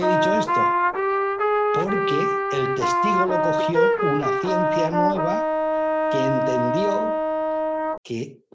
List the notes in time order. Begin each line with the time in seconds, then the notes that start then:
0.01 D#4
0.47 F4
0.94 G4
1.39 G#4
1.87 G4
2.81 F4
3.28 D#4
3.74 A#4
3.97 G#4
4.22 G4
4.45 D#4
4.92 D4
5.16 D#4